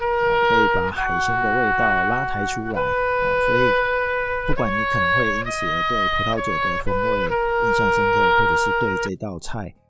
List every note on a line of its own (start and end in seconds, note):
0.00 0.91 A#4
0.95 2.74 F#4
2.74 4.56 B4
4.56 5.45 C#5
5.45 6.36 D#5
6.36 6.81 C#5
6.86 7.29 B4
7.29 9.09 A#4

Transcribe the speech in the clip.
哦，可以把海鲜的味道拉抬出来哦。所以不管你可能会因此而对葡萄酒的风味。印象深刻，或者是对这道菜